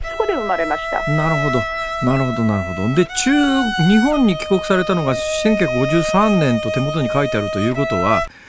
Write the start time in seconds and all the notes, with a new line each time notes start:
0.03 E5
3.08 F#5
4.12 D#5
7.75 E5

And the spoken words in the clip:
そこで生まれましたなるほど、なるほど、なるほど。で、中、日本に帰国されたのが1953年と手元に書いてあるということは、